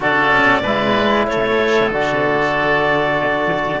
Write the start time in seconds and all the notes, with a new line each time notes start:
0.00 D4 F#4 A4 D5
0.30 C#4
0.62 G#3 E4 B4
1.26 A3 A4 C#5
1.90 D3 F#4 D5